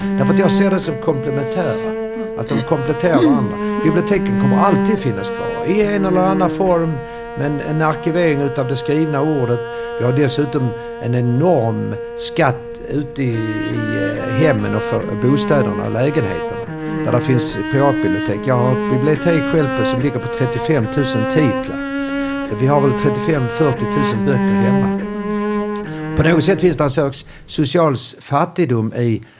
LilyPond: \new Staff \with { instrumentName = "cello" } { \time 4/4 \tempo 4 = 72 g4 a2 ais4 | gis4 g4 ais4 dis4 | ais1~ | ais1 |
dis'8 d'8 c'8 ais8 gis4 ais4 | dis4 dis'4 gis4 cis'8 c'8 | ais4 c'4 cis'4 gis4 | ais8 gis8 g4 gis4 dis4 | }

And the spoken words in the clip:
Därför att jag ser det som komplementära. Alltså de kompletterar varandra. Biblioteken kommer alltid finnas kvar i en eller annan form. Men en arkivering utav det skrivna ordet. Vi har dessutom en enorm skatt ute i, i eh, hemmen och för bostäderna och lägenheterna. Där det finns privatbibliotek. Jag har ett bibliotek själv på, som ligger på 35 000 titlar. Så vi har väl 35-40 000 böcker hemma. På något sätt finns det en slags social fattigdom i